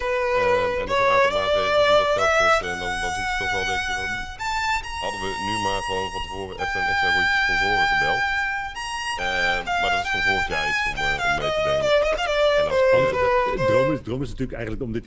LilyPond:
\new Staff \with { instrumentName = "violin" } { \time 4/4 \tempo 4 = 137 b'2 cis''4 d''4~ | d''4 e''4 fis''2~ | fis''2 a''4 ais''4~ | ais''2. g''4~ |
g''1 | ais''4 g''4 f''4 g''4 | gis''4 g''8 f''8 dis''4 d''8 dis''16 f''16 | d''4 c''4 b'4 c''4 | }